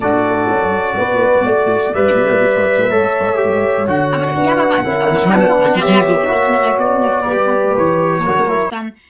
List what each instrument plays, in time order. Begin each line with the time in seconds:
0.00 tuba D4, trombone F#4, horn A4, trumpet D5
0.48 tuba C#4
0.97 tuba B3, horn B4
1.43 tuba A3, horn D5
1.93 tuba G3, trombone B4, trumpet E5
2.89 tuba A3, trombone A4, horn C#5
3.35 trombone G4
3.86 tuba D3, trombone F#4, trumpet F#5
4.34 tuba D4, horn B4
4.83 tuba C#4, trombone E4, horn A#4
5.31 tuba B3, trombone D4, horn B4
5.79 trombone G4, horn C#5, trumpet E5
6.27 tuba A#3, trombone F#4
6.78 tuba B3, trumpet D5
7.24 tuba G3, trombone G4, horn B4
7.77 tuba E3, trumpet C#5
8.23 tuba F#3, trombone F#4, horn A#4
8.48 trombone E4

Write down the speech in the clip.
Januar um 12.30 Uhr in dieser Situation, das warst du dann zu nett. Aber du, ja, aber was, also ich meine, doch an der, Reaktion, so, an der Reaktion der Frauen kannst du doch, kannst meine, du doch dann